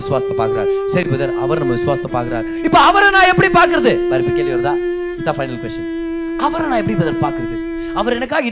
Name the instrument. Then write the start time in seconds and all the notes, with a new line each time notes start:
viola
0.00 G4
1.02 F4
2.08 E4
3.11 F4
5.17 E4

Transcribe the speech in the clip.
விசுவாசத்தை பார்க்குறாரு. சரி பிரதர் அவர் நம்ம விசுவாசத்தை பார்க்குறாரு. இப்போ அவரை நான் எப்படி பார்க்கறது? வேற இப்போ கேள்வி வருதா? இதான் ஃபைனல் கொஸ்டின் அவரை நான் எப்படி பதில் பார்க்குறது அவர் எனக்காக